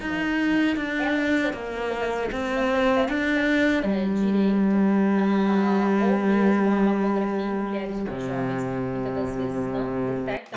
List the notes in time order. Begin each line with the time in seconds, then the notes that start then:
0.00 D#4
0.76 D4
1.53 A#3
2.31 C4
3.08 D4
3.83 G3
8.08 C3